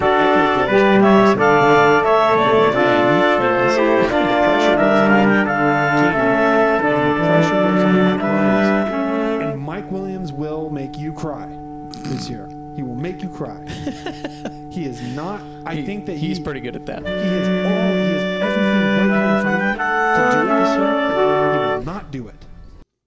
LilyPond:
<<
  \new Staff \with { instrumentName = "clarinet" } { \time 4/4 \tempo 4 = 88 d''4. e''8 f''4 e''8 d''8~ | d''4 c''4 d''4 e''8 f''16 g''16 | f''4 e''4 d''2 | e''2 fis''2~ |
fis''1~ | fis''1~ | fis''4 d''2. | e''8 fis''16 g''16 fis''4 e''8 d''4. | }
  \new Staff \with { instrumentName = "trumpet" } { \time 4/4 a'4 b'8 cis''8 d''4 cis''4 | a'4. g'8 f'4 ais'4 | a'1 | b'4 a'2.~ |
a'1~ | a'1~ | a'2. b'4~ | b'4 a'2. | }
  \new Staff \with { instrumentName = "saxophone" } { \time 4/4 fis'4 g'4 a'2 | f'4. e'8 d'2~ | d'4 cis'4 d'2~ | d'4 cis'4 d'2~ |
d'1~ | d'1~ | d'1~ | d'4. b8 cis'4 fis'4 | }
  \new Staff \with { instrumentName = "cello" } { \time 4/4 d'4 g4 d4 a4 | d'4 a4 ais8 a8 g4 | d4 a4 d8 e8 fis4 | g4 a4 d2~ |
d1~ | d1~ | d4 fis2 g4~ | g4 a2 d4 | }
>>